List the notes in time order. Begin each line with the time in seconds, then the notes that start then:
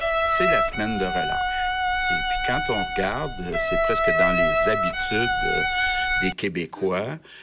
0.00 E5
0.73 F#5
3.52 E5
4.93 F#5